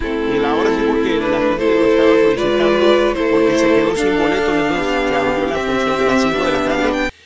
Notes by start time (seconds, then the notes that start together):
0.00 A3 C4 E4 A4
1.18 D4 B4
1.58 E4 A4 C5
2.36 G#3 F4 B4 D5
3.13 A3 E4 A4 C5
3.96 D4 F5
4.73 B3 G4
5.53 C4 E5
6.31 B3 D4
6.69 F5
6.92 G5